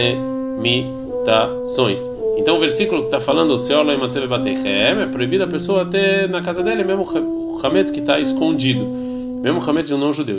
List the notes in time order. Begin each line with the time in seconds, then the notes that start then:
0.00 C4
1.08 B3
2.18 A3
3.27 B3
4.35 C4
5.43 F3
6.58 F4
7.08 E4
7.65 D4
8.20 C4
8.73 B3